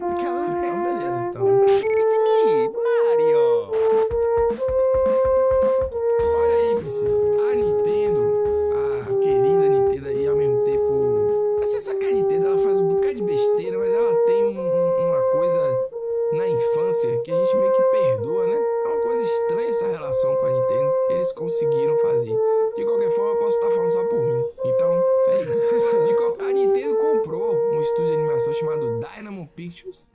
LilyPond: \new Staff \with { instrumentName = "horn" } { \time 4/4 \tempo 4 = 66 f'4. g'8 a'4 ais'4 | a'8 ais'8 c''4. ais'4 gis'8~ | gis'2 g'4 gis'4~ | gis'4 g'4. gis'8 ais'4 |
c''4. ais'4. c''4 | ais'2 c''4. ais'8~ | ais'8 a'8 ais'2 c''4 | ais'4 g'8 a'8 ais'2 | }